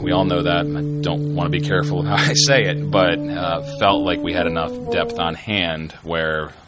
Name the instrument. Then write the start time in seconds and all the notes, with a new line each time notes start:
tuba
0.00 D3
2.91 D4
3.37 C#4
3.89 D4
4.37 B3
4.85 A#3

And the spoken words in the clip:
We all know that. I don't want to be careful how I say it, but uh, felt like we had enough depth on hand where,